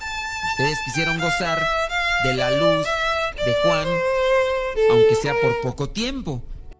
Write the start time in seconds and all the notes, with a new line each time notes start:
0.00 A5
0.93 G5
1.18 F5
1.45 E5
1.89 F5
2.37 D5
2.84 E5
3.37 D5
3.83 C5
4.75 A4
5.24 A#4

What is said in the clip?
ustedes quisieron gozar de la luz de Juan, aunque sea por poco tiempo.